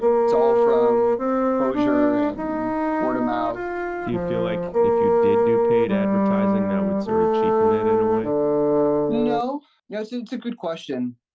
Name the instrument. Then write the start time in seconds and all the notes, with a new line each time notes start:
bassoon
0.00 A#3
1.18 C4
1.73 D4
2.36 D#4
3.54 F4
4.11 F3
4.73 A#3
5.87 G3
7.05 A3
8.22 D3